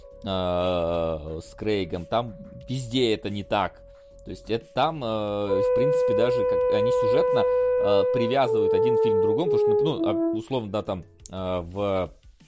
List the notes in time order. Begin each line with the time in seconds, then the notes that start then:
0.00 C#5
5.45 B4
8.43 A4
9.42 G#4
9.95 E4